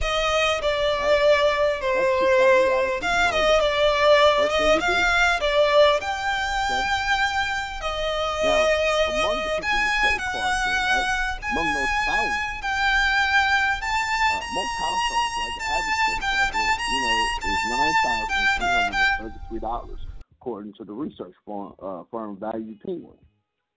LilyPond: \new Staff \with { instrumentName = "violin" } { \time 4/4 \tempo 4 = 100 dis''4 d''2 c''4~ | c''4 f''8 dis''8 d''4. dis''8 | f''4 d''4 g''2~ | g''4 dis''2. |
gis''4 fis''2 gis''4~ | gis''4 g''2 a''4 | ais''2 a''4 g''8 a''8 | ais''4 a''4. g''8 f''8 g''8 | }